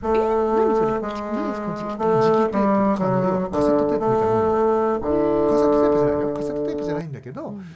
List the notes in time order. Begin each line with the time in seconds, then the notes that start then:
0.02 A3
1.01 G#3
1.98 A3
2.52 G3
2.98 F#3
3.51 D3
3.99 A3
5.01 D3